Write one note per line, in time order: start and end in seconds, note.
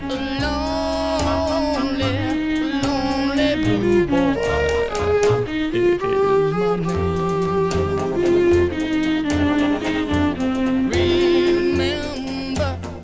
0.00 2.17 C#4
2.17 2.70 D#4
2.70 3.51 C#4
3.51 3.78 D#4
3.82 4.08 F4
4.08 4.35 C#4
4.35 4.89 A#4
4.89 5.43 G#4
5.46 5.71 D#4
5.71 5.99 F4
5.99 6.52 G4
6.52 6.79 G#4
6.84 8.15 G4
8.15 8.70 F4
8.71 9.24 D#4
9.24 9.78 D4
9.81 10.07 D#4
10.07 10.34 D4
10.35 10.90 C4
10.91 12.00 F4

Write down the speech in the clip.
lonely, lonely blue boy is my name. Remember,